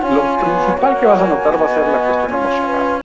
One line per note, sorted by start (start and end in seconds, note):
0.00 0.39 C#4
0.00 0.76 F4
0.00 1.50 C#5
0.00 0.78 G#5
0.41 0.77 B3
0.77 1.52 A#3
0.77 2.29 F#4
0.77 1.16 F#5
1.16 3.01 G#5
1.54 2.29 B3
1.54 2.30 D#5
2.29 3.01 C#4
2.29 3.01 F4
2.29 2.66 C#5
2.66 3.01 B4